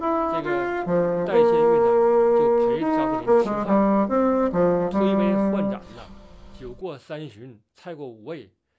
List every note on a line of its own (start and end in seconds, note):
0.00 0.43 E4
0.44 0.86 F4
0.86 1.28 F3
1.31 2.79 A#3
2.79 3.22 D#4
3.26 3.44 A#3
3.44 3.65 G#3
3.66 4.08 G3
4.08 4.51 C4
4.52 4.91 F3
4.91 5.77 G3